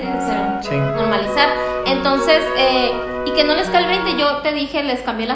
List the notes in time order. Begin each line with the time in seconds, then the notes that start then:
0.00 F#3 C#4 A#4 F#5
0.62 G#3 G#4 B4 E5
0.92 A#3 C#5
1.22 B3 F#4 D#5
1.54 B4
1.81 F#3 A#4 C#5
2.15 A#3 C#5
2.42 B3 D#5
2.74 B4
2.91 A#4
3.05 B2 B4
3.63 F#3 A#4 C#5
3.96 E4